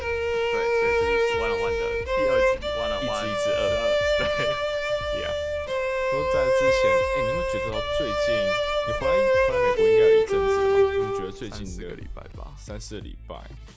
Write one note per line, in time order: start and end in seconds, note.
0.00 2.05 A#4
2.05 2.57 C5
2.61 5.67 D5
5.67 7.72 C5
7.73 9.00 D5
9.00 9.51 C5
9.51 9.76 B4
9.76 10.27 A4
10.28 11.30 G4